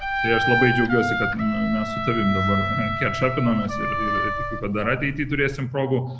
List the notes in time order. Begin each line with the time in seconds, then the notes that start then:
0.00 G5
0.89 F5
1.38 E5
3.68 D5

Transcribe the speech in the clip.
tai aš labai džiaugiuosi, kad mes su tavim dabar ketšapinomės ir, ir tikiu, kad dar ateityje turėsim progų.